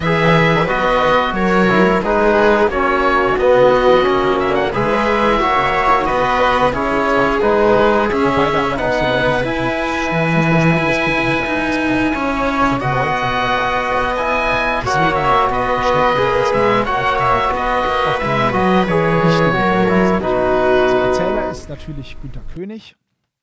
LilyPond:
<<
  \new Staff \with { instrumentName = "oboe" } { \time 4/4 \tempo 4 = 89 e''4 dis''4 cis''4 b'4 | cis''4 dis''4. e''16 fis''16 e''4~ | e''4 dis''4 cis''4 b'4 | e''4 fis''4 gis''2~ |
gis''2. fis''4~ | fis''4 gis''4 fis''8 e''8 dis''4~ | dis''8 e''8 fis''8 e''8 dis''4 e''8 dis''8 | cis''2 b'2 | }
  \new Staff \with { instrumentName = "viola" } { \time 4/4 b'2 ais'4 gis'4 | fis'2. b'4 | cis''4 b'4 gis'2~ | gis'4 b'2.~ |
b'2 cis''4 dis''4~ | dis''2 cis''4 b'4~ | b'4 cis''4 b'2~ | b'4 ais'4 fis'2 | }
  \new Staff \with { instrumentName = "trombone" } { \time 4/4 gis'4 fis'4. e'8 dis'4 | cis'4 b4 cis'4 gis'4 | fis'2 e'4 dis'4 | cis'4 dis'4 e'2~ |
e'2. fis'4~ | fis'4 e'4 fis'2 | gis'4 fis'2 e'8 fis'8 | gis'4 fis'8 e'8 dis'2 | }
  \new Staff \with { instrumentName = "cello" } { \time 4/4 e4 b4 fis4 gis4 | ais4 b4 ais4 gis4 | ais4 b4 cis'4 gis4 | cis'4 b4 e'4 e4 |
e'4 dis'4 cis'4 b4~ | b2 ais4 b4 | ais8 gis8 ais4 b8 ais8 gis8 fis8 | e4 fis4 b,2 | }
>>